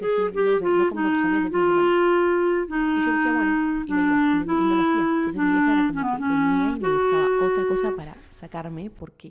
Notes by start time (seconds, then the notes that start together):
0.00 G#4
0.33 G4
0.61 F4
0.93 D#4
1.50 F4
2.67 D#4
3.86 D4
4.45 E4
5.34 D4
5.93 C#4
6.02 B3
6.18 C#4
6.80 F#4